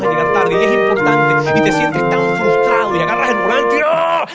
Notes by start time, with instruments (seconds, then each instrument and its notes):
0.00 tuba A#3, trombone F4, horn A#4, trumpet D5
0.26 tuba G#3
0.51 tuba G3, trombone G4, trumpet D#5
0.96 tuba D3, trombone F4, trumpet F5
1.45 tuba D#3, trombone D#4, trumpet G5
1.71 trombone D4
1.91 tuba F3, trombone C4, horn A4, trumpet F5
2.39 tuba A3, trombone F4, horn C5
2.89 tuba A#3, horn A#4, trumpet D5